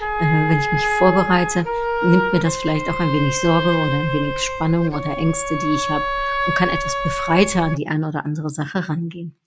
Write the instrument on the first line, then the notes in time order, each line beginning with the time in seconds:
oboe
0.00 G#4
1.64 A#4
2.44 C5
4.92 C#5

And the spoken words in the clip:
äh, wenn ich mich vorbereite, nimmt mir das vielleicht auch ein wenig Sorge oder ein wenig Spannung oder Ängste, die ich habe und kann etwas befreiter an die eine oder andere Sache rangehen.